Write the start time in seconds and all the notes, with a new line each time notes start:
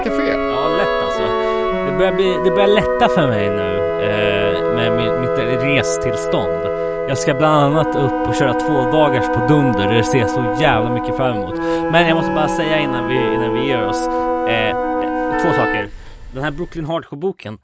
0.00 C#4 G#4 E5
0.06 C#5
0.60 B3
1.13 A3 F#4
1.70 F#3
2.22 B3 B4 D#5
3.28 E3 G#4 E5
7.67 B3 D#4 F#5
11.47 E3 E4 G#5
12.04 F#3
12.61 G#3
13.12 A3
13.65 B3 F#5
14.77 D#4
15.30 A4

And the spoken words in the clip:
café. Ja, lätt alltså. Det börjar, bli, det börjar lätta för mig nu eh, med min, mitt restillstånd. Jag ska bland annat upp och köra två dagars på Dunder. Det ser jag så jävla mycket fram emot. Men jag måste bara säga innan vi, innan vi ger oss. Eh, två saker. Den här Brooklyn Hardcore-boken,